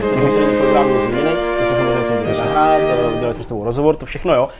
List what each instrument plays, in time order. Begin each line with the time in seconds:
0.00 cello G#3, viola D#4, violin G#4 C5
0.59 violin G4
1.11 viola A#3, cello A#3, violin F4 D5
2.24 cello D#3, violin G4 D#5